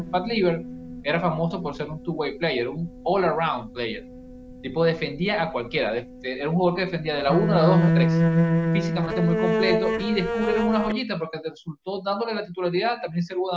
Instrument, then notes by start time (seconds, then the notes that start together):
cello
0.00 B3
7.29 E3
9.09 A3
9.99 A#3